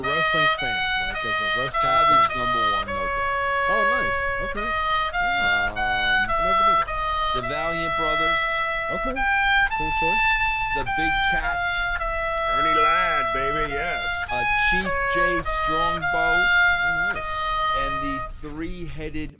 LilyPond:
\new Staff \with { instrumentName = "oboe" } { \time 4/4 \tempo 4 = 105 dis''4 fis''4 dis''4 e''4 | dis''4 cis''2. | dis''4 f''4 fis''4 e''4 | dis''4 e''2. |
g''4 a''2 g''4 | f''4 e''2. | f''4 gis''4 cis''4 dis''4 | f''2 dis''2 | }